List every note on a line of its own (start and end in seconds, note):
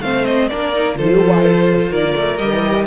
0.00 0.48 A3
0.00 0.50 C4
0.00 0.50 C5
0.00 0.25 F5
0.25 0.48 D#5
0.48 0.99 A#3
0.48 0.74 D4
0.48 0.97 A#4
0.48 0.95 D5
0.74 0.94 D#4
0.94 1.90 F3
0.94 2.37 F4
0.94 1.91 A4
0.94 1.92 C5
1.90 2.14 A#3
1.90 2.86 A#4
1.90 2.37 D5
2.15 2.39 A3
2.37 2.86 G3
2.37 2.86 G4
2.37 2.84 D#5